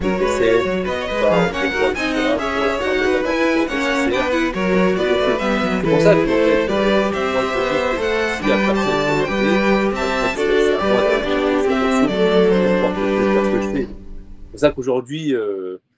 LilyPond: <<
  \new Staff \with { instrumentName = "violin" } { \time 4/4 \tempo 4 = 139 cis''2 dis''4 f''8 fis''8~ | fis''8 gis''8 fis''8 e''4 fis''4 gis''8~ | gis''8 fis''4 g''8 fis''8 cis''4 d''8~ | d''8 e''4 b'4 c''4 d''8~ |
d''8 e''2 fis''4 g''8~ | g''16 a''4~ a''16 g''4. a''4 | d''2. e''4 | d''4 c''4 b'2 | }
  \new Staff \with { instrumentName = "violin" } { \time 4/4 ais'8 b'8 cis''4 b'16 cis''16 b'4 cis''8 | ais'8 dis''4 cis''4. b'4~ | b'8 cis''4 b'4 ais'4 b'8~ | b'4. a'8 gis'8 a'4 b'8~ |
b'8 c''2. b'8~ | b'16 c''16 d''8. c''16 b'4. e''4 | a'4 b'4 g'2 | a'2 g'2 | }
  \new Staff \with { instrumentName = "viola" } { \time 4/4 fis'2~ fis'8 b'8 gis'8 cis'8 | fis'8 dis'4 gis'4 fis'4 e'8~ | e'8 cis'4 d'8 e'8 fis'4.~ | fis'8 b4 e'2 g'8~ |
g'2~ g'8 a'4 d'8 | g'4 fis'8 g'2~ g'8 | fis'4 g'4 d'4 c'4 | a4 d'2. | }
  \new Staff \with { instrumentName = "cello" } { \time 4/4 fis8 gis8 ais8 fis8 b8 gis8 f8 ais8 | dis'8 c'4 cis'4 dis'4 e'8~ | e'8 ais4 b4 fis4 b8 | a8 g8 fis8 e4 a4 g8~ |
g8 c'4 b4 a4 g8~ | g8 d4 g4. c'4 | d'4 g8 a8 b4 c'4 | fis2 g2 | }
>>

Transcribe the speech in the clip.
mécènes, par des rois, etc., pour leur permettre d'avoir du temps nécessaire pour philosopher. C'est pour ça qu'en fait, euh, moi, je me dis que s'il n'y a personne pour m'aider, ben, en fait, c'est à moi d'aller chercher ces ressources pour pouvoir continuer de faire ce que je fais. C'est pour ça qu'aujourd'hui, euh,